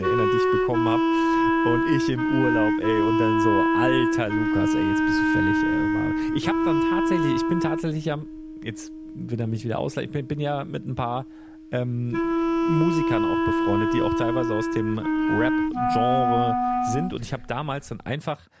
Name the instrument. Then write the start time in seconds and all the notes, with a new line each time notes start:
clarinet
0.00 F#4
0.70 E4
2.13 D#4
2.80 E4
4.26 D#4
6.42 E4
7.82 D#4
12.11 E4
15.00 D#4
15.71 B3